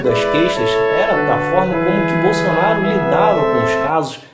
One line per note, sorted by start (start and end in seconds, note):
0.00 0.56 G#3
0.00 1.12 E4
0.00 0.55 B4
0.06 0.55 D5
0.55 1.12 A3
0.55 1.66 A4
0.55 1.11 C#5
1.12 1.68 D3
1.12 1.68 F#4
1.12 2.79 B4
1.70 3.32 E3
1.70 2.81 E4
1.70 3.35 G#4
2.81 3.35 B3
2.81 3.89 E5
3.32 3.88 A3
3.32 3.89 C4
3.32 3.89 A4